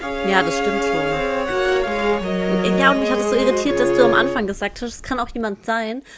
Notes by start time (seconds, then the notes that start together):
0.00 C#4 G#4 C#5 F5
1.11 C4
1.44 A#3 F#4 F#5
1.82 G#3 G#4 F5
2.20 F#3 A#4 D#5
2.92 G#3 G#4
3.30 C5
3.46 F#4
3.65 C#3 F4 G#4 C#5